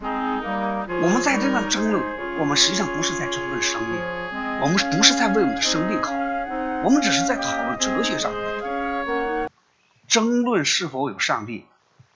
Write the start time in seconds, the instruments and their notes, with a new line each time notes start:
0.00 bassoon G#3, clarinet C4, oboe D#4, flute G#4
0.40 bassoon G3, clarinet A#3, flute A#4
0.86 bassoon F3, clarinet F4, oboe G#4, flute C#5
1.28 bassoon G3, clarinet D#4, oboe A#4
1.70 bassoon G#3, oboe G#4, flute C5
2.16 bassoon C#3, clarinet F4, flute C#5
3.89 bassoon F3
4.30 bassoon G#3, clarinet C4, flute D#5
4.74 bassoon C#4, clarinet C#4, flute F5
5.62 bassoon C4, clarinet D#4, flute D#5
6.04 bassoon C#4, clarinet C#4, flute F5
6.44 bassoon C4, clarinet D#4, flute F#5
6.89 bassoon C#4, clarinet C#4, flute F5
7.33 clarinet A#3, oboe G4, flute D#5
7.77 bassoon C4, clarinet C4, oboe G#4
7.98 clarinet D#4
8.19 bassoon G#3, clarinet G#4, oboe C5
8.61 bassoon C#4, oboe C#5, flute F5
9.05 bassoon A#3, clarinet C#4, flute F#5
9.24 clarinet D#4